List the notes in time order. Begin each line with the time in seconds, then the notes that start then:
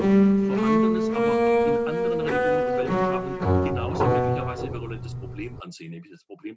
0.00 G3
0.56 A3
1.12 A#3
2.29 B3
2.88 F#3
3.43 F#2
4.03 B2